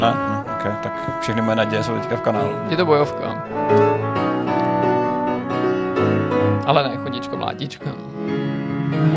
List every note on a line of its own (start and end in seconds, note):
0.00 0.46 C#4
0.46 3.50 E4
3.53 3.99 D4
3.99 4.46 C#4
4.46 5.39 D4
5.39 7.49 C#4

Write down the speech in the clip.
Ne? Hm, okay, tak všechny moje naděje jsou teďka v kanálu. je to bojovka. Ale ne, chodička, mlátička.